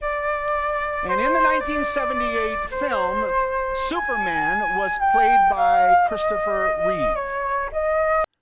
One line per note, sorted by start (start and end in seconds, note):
0.01 1.08 D5
1.08 1.60 C5
1.60 2.68 D5
2.70 3.92 C5
3.92 5.00 G#5
5.00 5.54 G5
5.56 6.08 F5
6.08 7.15 D#5
7.15 7.69 C#5
7.72 8.24 D#5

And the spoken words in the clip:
And in the 1978 film, Superman was played by Christopher Reeve.